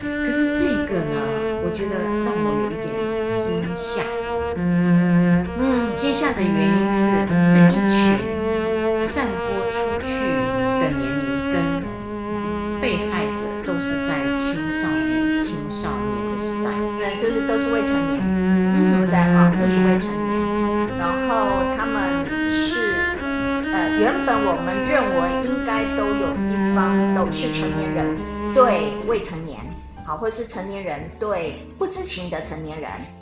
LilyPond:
\new Staff \with { instrumentName = "cello" } { \time 4/4 \tempo 4 = 66 d'4 a4 gis4 a4 | ais4 f4 ais4 g4 | f8 g8 a4 ais4 c'4 | cis'4 gis2 cis'4 |
dis'4 gis2 cis'4 | fis4 f8 fis8 gis4 c'4 | cis'8 dis'8 f'8 cis'8 dis'8 cis'8 c'4 | cis'4 g4 dis4 gis4 | }